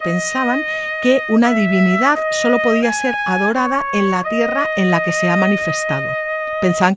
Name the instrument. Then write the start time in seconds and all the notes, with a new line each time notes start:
trumpet
0.00 D#5
1.42 E5
2.14 D#5
2.82 G#5
3.54 C#5
4.23 D#5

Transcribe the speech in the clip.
pensaban que una divinidad solo podía ser adorada en la tierra en la que se ha manifestado. Pensaban